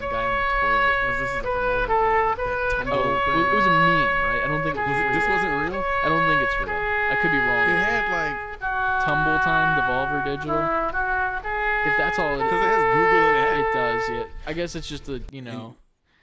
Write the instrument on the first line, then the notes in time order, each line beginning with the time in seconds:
oboe
0.00 C#5
1.43 B4
1.87 A4
2.37 B4
2.85 C#5
4.75 G#4
5.71 C#5
6.66 G#4
8.61 F#4
10.46 E4
10.92 F#4
11.43 G#4
12.39 A4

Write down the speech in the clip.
A guy on the toilet. Because this is like a mobile game. That tumble Oh, thing. it was a meme, right? I don't think it was. Was it? real. This wasn't real. I don't think it's real. I could be wrong. It though. had like Tumble Time, Devolver Digital. If that's all it because it has Google and it, it does, yeah. I guess it's just a you know